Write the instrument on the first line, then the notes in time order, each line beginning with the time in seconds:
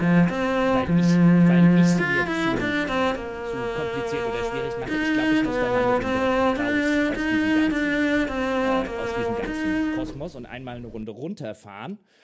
cello
0.00 F3
0.29 C4
0.87 F3
1.98 F4
2.26 E4
2.59 D4
2.88 C4
3.15 A#3
4.88 D#4
5.44 B3
6.02 C4
6.56 D4
7.15 D#4
7.70 D4
8.28 C4
8.85 A#3
9.46 D#4